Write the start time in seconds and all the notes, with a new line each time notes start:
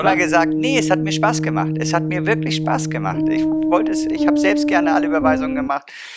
0.00 D#3
3.13 D#4
4.15 D4
5.20 C4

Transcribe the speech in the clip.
immer gesagt, nee, es hat mir Spaß gemacht. Es hat mir wirklich Spaß gemacht. Ich wollte es, ich habe selbst gerne alle Überweisungen gemacht.